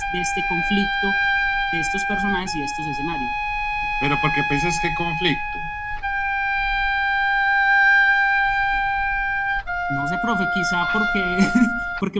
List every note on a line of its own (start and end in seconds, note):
0.00 2.40 G5
2.45 6.02 G#5
6.02 9.62 G5
9.65 12.01 F5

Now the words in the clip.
de este conflicto, de estos personajes y de estos escenarios. Pero ¿por qué piensas que conflicto? No sé, profe, quizá porque, porque